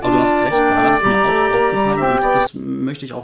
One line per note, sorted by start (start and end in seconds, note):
0.00 0.49 D4
0.00 0.49 F4
0.00 1.96 D5
0.00 0.50 A5
0.49 0.74 A#3
0.49 1.00 D4
0.49 1.00 G5
0.75 0.99 A3
1.00 1.25 G3
1.00 2.47 G4
1.00 2.01 A#5
1.25 1.50 A3
1.51 1.73 A#3
1.73 1.97 G3
1.96 2.21 C4
1.96 2.20 E5
1.96 2.47 G5
2.21 2.46 B3
2.21 2.46 D5